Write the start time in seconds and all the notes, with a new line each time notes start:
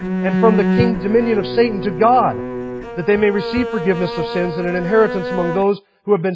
0.00 F#3
0.96 B2
2.82 A#3
4.67 B3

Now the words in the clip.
and from the king dominion of Satan to God, that they may receive forgiveness of sins and an inheritance among those who have been